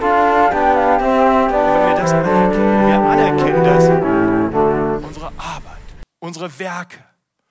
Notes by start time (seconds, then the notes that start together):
0.00 D4 F4 A4 F5
0.50 B3 D4 G4 G5
0.75 F5
0.99 C4 E5
1.49 B3 D4 D5
2.00 E3 E4 C5
2.24 F#3 D4 A4
2.53 G3 B4
2.77 G4
3.00 D3 A4
3.27 F#4
3.38 C4
3.48 E3 B3 G4
4.00 A2 C#4 E4
4.49 D3 A3 D4 F#4